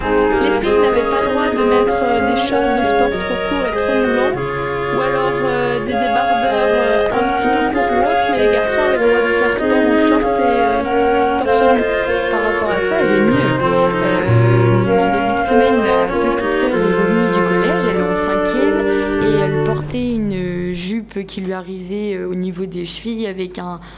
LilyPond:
<<
  \new Staff \with { instrumentName = "flute" } { \time 4/4 \tempo 4 = 97 gis'4 dis''2 f''4 | fis''8 f''8 dis''2 cis''4~ | cis''4. f''4 dis''4 fis''8~ | fis''8 f''4 dis''4 cis''4 dis''8~ |
dis''8 f''4 fis''4 f''8 dis''8 cis''8~ | cis''4 c''2 ais'4 | f''4. dis''8 cis''4 c''4~ | c''4 d''4 ais'4 a'4 | }
  \new Staff \with { instrumentName = "clarinet" } { \time 4/4 dis'4 gis'2. | cis''2 c''4 gis'4~ | gis'4. cis''4 c''4 ais'8~ | ais'8 gis'8 cis''8 c''4 ais'4 gis'8~ |
gis'4. ais'4 c''4. | a'8 ais'4. a'4 f'4 | ais'4 c''4 f'8 g'8 a'4~ | a'2~ a'8 g'4 fis'8 | }
  \new Staff \with { instrumentName = "cello" } { \time 4/4 c'8 ais8 c'8 cis'8 dis'8 c'8 cis'4~ | cis'4 ais'4 gis'8 fis'8 f'4~ | f'4. gis'2 cis'8 | dis'8 f'16 fis'16 gis'4 fis'8 f'4 dis'8~ |
dis'8 cis'2 c'8 f'4~ | f'8 fis'4 dis'8 c'8 dis'8 cis'4~ | cis'4 c'4 cis'8 dis'8 f'4~ | f'4 d'2. | }
  \new Staff \with { instrumentName = "tuba" } { \time 4/4 gis8 g8 gis8 ais8 c'8 gis8 cis'8 c'8 | ais8 gis8 fis4 gis4 cis4~ | cis4. cis'4 gis4 ais8 | c'8 cis'4 gis4 ais4 c'8~ |
c'8 cis'4 ais4 a4 ais8~ | ais8 fis8 dis8 c8 f4 ais,4 | ais4 a4 ais4 f4~ | f4 fis4 g4 d4 | }
>>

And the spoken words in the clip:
les filles n'avaient pas le droit de mettre euh, des shorts de sport trop courts et trop moulants, ou alors euh, des débardeurs euh, un petit peu courts ou autres, mais les garçons avaient le droit de faire sport en short et euh, torse nu. Par rapport à ça, j'ai mieux. Euh, en début de semaine, ma petite sœur est revenue du collège, elle est en cinquième, et elle portait une jupe qui lui arrivait euh, au niveau des chevilles avec un,